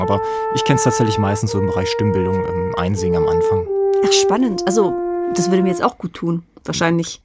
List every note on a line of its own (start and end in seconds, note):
0.00 1.46 A4
1.47 2.93 A#4
2.94 3.65 A4
3.65 4.38 G4
4.39 5.86 F4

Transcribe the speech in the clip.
Aber ich kenne es tatsächlich meistens so im Bereich Stimmbildung, im Einsingen am Anfang. Ach, spannend. Also das würde mir jetzt auch gut tun, wahrscheinlich.